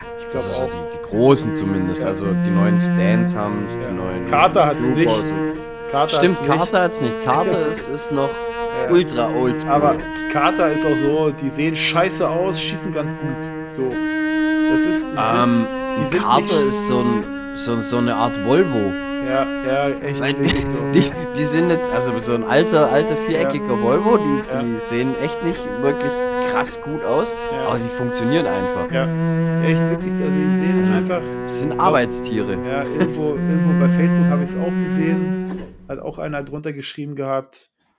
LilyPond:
\new Staff \with { instrumentName = "cello" } { \time 4/4 \tempo 4 = 54 ais4 dis4 f4 ais,4 | dis4 ais4 a4 ais4 | dis4 dis'4 dis2~ | dis8 dis'4 c'4 gis4 cis'8~ |
cis'2 cis4 b4 | a4 gis4 ais4 b4 | ais4 b4 e4 fis4 | b,2 f4 fis4 | }